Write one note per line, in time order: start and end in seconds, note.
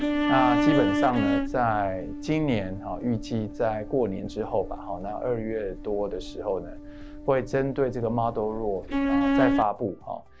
0.00 1.11 D4
1.14 1.46 C#4
1.46 8.87 D4
8.91 9.62 C#4